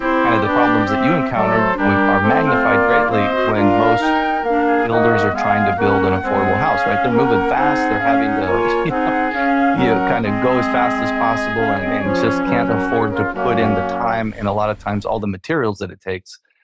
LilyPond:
<<
  \new Staff \with { instrumentName = "flute" } { \time 4/4 \tempo 4 = 135 c''4 d''4 e''4 d''8 c''8 | ais'4 c''4 d''4 dis''4 | f''4 g''4 f''4 dis''4 | f''4 fis''2 f''4 |
fis''2 f''8 fis''8 gis''4 | fis''4 f''4 fis''4 dis''4~ | dis''2 f''8 dis''8 cis''4 | b'8 ais'8 gis'8 ais'8 fis'2 | }
  \new Staff \with { instrumentName = "oboe" } { \time 4/4 g'2. a'4 | g'4. f'4. c''4 | ais'2~ ais'8 gis'8 fis'4 | gis'4 fis'4 gis'2 |
ais'4 gis'2 cis''4 | gis'2 ais'4 gis'4~ | gis'1~ | gis'8 fis'4 f'8 cis'2 | }
  \new Staff \with { instrumentName = "clarinet" } { \time 4/4 e'4 d'4 c'4 a4 | d'4 c'4. ais4 fis'8 | f'4 dis'4 d'4 ais4 | b4 cis'4 gis4 cis'4~ |
cis'4 dis'4 cis'8 dis'8 f'4 | dis'4 cis'2 c'4~ | c'2 cis'8 c'8 cis'4~ | cis'2 ais2 | }
  \new Staff \with { instrumentName = "bassoon" } { \time 4/4 c'4 b4 c'4 fis4 | g4 a4 ais4 c'4 | d'4 dis'4 ais4 dis4 | gis4 ais4 c'4 cis'4 |
ais4 c'4 cis'4 ais4 | c'4 cis'4 fis4 gis4~ | gis2 cis4 f4 | fis4 cis4 fis,2 | }
>>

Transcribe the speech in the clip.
kind of the problems that you encountered when, are magnified greatly when most builders are trying to build an affordable house, right? They're moving fast. They're having to, you know, you know, kind of go as fast as possible and, and just can't afford to put in the time and a lot of times all the materials that it takes